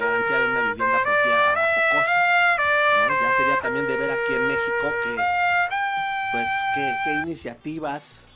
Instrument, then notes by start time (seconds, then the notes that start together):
trumpet
0.00 A#4
0.79 C5
1.04 D5
1.55 E5
2.07 F5
2.58 D5
3.09 C5
3.63 A#4
5.16 F5
5.70 G5